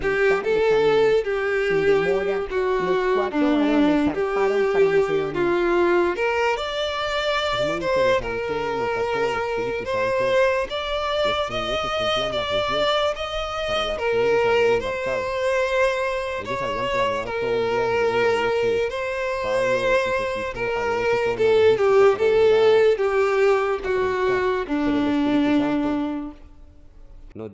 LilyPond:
\new Staff \with { instrumentName = "violin" } { \time 4/4 \tempo 4 = 73 g'8 a'4 g'4. fis'4 | d'4 g'4. f'4 ais'8 | d''4. c''8 ais'2 | c''4 d''4 dis''4 d''4 |
dis''4 ais'4 c''2 | cis''4 ais'2 c''4~ | c''4 ais'4 a'8 g'8 a'4 | g'4 fis'4 d'2 | }